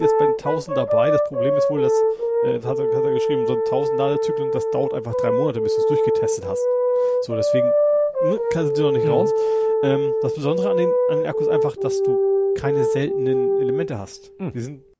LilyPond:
\new Staff \with { instrumentName = "horn" } { \time 4/4 \tempo 4 = 138 a'4 b'8 cis''8 d''4 cis''4 | a'4 ais'4 a'2~ | a'2.~ a'8. b'16~ | b'8. a'2 b'4~ b'16~ |
b'8. d''2 c''8 ais'8 a'16~ | a'1 | b'2 a'4 g'4~ | g'4 a'4 g'2 | }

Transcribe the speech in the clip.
jetzt bei 1000 dabei. Das Problem ist wohl, dass, äh, hat, er, hat er geschrieben, so 1000 Ladezyklen, das dauert einfach drei Monate, bis du es durchgetestet hast. So, deswegen ne, kannst du noch nicht mhm. raus. Ähm, das Besondere an den, an den Akkus einfach, dass du keine seltenen Elemente hast. Mhm. Die sind